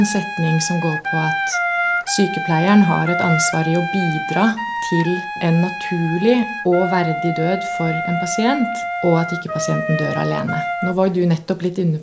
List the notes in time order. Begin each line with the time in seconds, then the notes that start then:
0.00 G#5
1.04 G5
1.51 F5
2.06 G5
3.05 F5
3.52 G5
4.56 A#5
5.04 G#5
6.71 F5
9.47 D#5
10.46 F5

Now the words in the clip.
en setning som går på at sykepleieren har et ansvar i å bidra til en naturlig og verdig død for en pasient, og at ikke pasienten dør alene. Nå var jo du nettopp litt inne